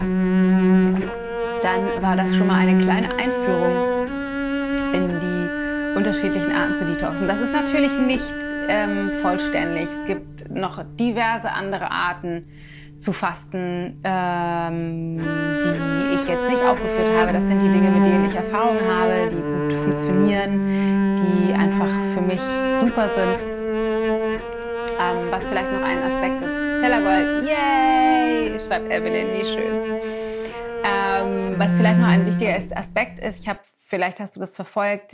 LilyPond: \new Staff \with { instrumentName = "cello" } { \time 4/4 \tempo 4 = 59 fis4 ais4 fis4 b4 | cis'4 d'2 cis'4 | d'2 d2~ | d2. d'8 cis'8 |
b8 a8 g4 a4 d4 | g2 c'8 ais8 a4 | ais4 c'4 d'4 dis'4 | a2 ais4 f4 | }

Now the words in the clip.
dann war das schon mal eine kleine Einführung in die unterschiedlichen Arten zu detoxen. Das ist natürlich nicht ähm, vollständig. Es gibt noch diverse andere Arten zu fasten, ähm, die ich jetzt nicht aufgeführt habe. Das sind die Dinge, mit denen ich Erfahrung habe, die gut funktionieren, die einfach für mich super sind. Ähm, was vielleicht noch ein Aspekt ist. Tellergold, yay, schreibt Evelyn, wie schön. Ähm, was vielleicht noch ein wichtiger Aspekt ist, ich habe, vielleicht hast du das verfolgt,